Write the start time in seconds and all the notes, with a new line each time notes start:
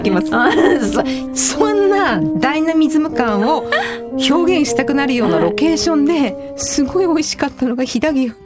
0.00 D#4
0.54 D4
1.01 C4
1.53 D4
2.06 D#4
3.11 A#3
4.11 C4
4.66 A#3
5.17 G#3
6.19 C#4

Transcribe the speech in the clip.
できます。あそんなダイナミズム感を表現したくなるようなロケーションですごい美味しかったのが飛騨牛。